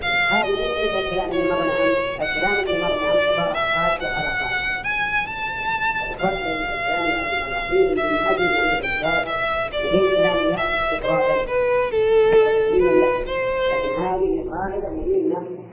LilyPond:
\new Staff \with { instrumentName = "violin" } { \time 4/4 \tempo 4 = 136 f''4 dis''2 cis''4~ | cis''4 fis''4 d''2 | e''4 fis''2 gis''4 | a''2 f''2~ |
f''2 e''4 f''4 | g''8 f''8 e''4 d''2 | e''4 c''4 b'4 a'4~ | a'4 b'4 c''2 | }